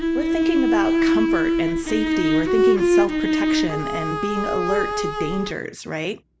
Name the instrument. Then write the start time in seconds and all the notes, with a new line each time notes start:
viola
0.00 E4
1.86 D#4
2.46 F#4
2.78 F4
3.08 D#4
3.69 G#4